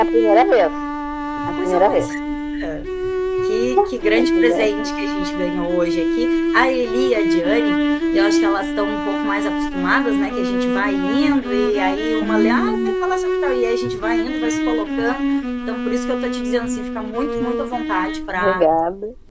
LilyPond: \new Staff \with { instrumentName = "viola" } { \time 4/4 \tempo 4 = 105 e'4 d'2.~ | d'4 fis'2 e'4 | d'2 e'2 | fis'8 e'8 d'4 e'4 d'4~ |
d'4 cis'4 b4 cis'4 | b8 cis'8 dis'8 e'8 fis'2~ | fis'8 e'8 dis'4 cis'4 b4~ | b2 ais4 dis'4 | }